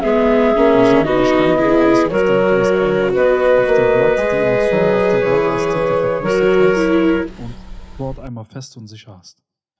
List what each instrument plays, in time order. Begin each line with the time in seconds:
0.00 bassoon G#3, viola B3, clarinet G#4, flute E5
0.55 bassoon A#3, viola C#4
1.03 bassoon B3, viola D#4, clarinet F#4, flute D#5
1.57 viola E4, clarinet G#4
2.07 bassoon F#3, viola F#4, clarinet A#4, flute C#5
3.13 bassoon B3, clarinet B4, flute D#5
3.66 bassoon A#3
4.16 bassoon G#3, viola G#4
4.70 bassoon F#3
5.19 bassoon E3, flute C#5
6.22 bassoon F#3, viola F#4, clarinet A#4
6.75 viola E4